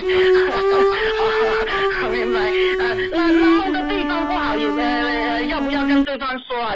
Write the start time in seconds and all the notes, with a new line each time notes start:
0.02 F#4
0.51 G4
0.96 A4
1.71 G4
1.92 F#4
3.14 E4
3.64 D4
5.56 C#4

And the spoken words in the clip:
哦，明白。呃，那那梦到对方不好，有呃呃，要不要跟对方说啊？